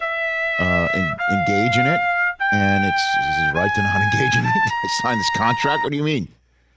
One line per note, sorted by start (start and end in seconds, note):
0.00 1.18 E5
1.18 2.36 F5
2.39 3.54 G5
3.54 4.42 G#5
4.43 4.69 A5
4.69 5.87 A#5